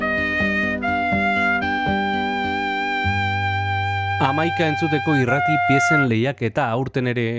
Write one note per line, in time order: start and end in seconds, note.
0.00 0.78 D#5
0.81 1.61 F5
1.61 5.26 G5
5.27 6.08 F5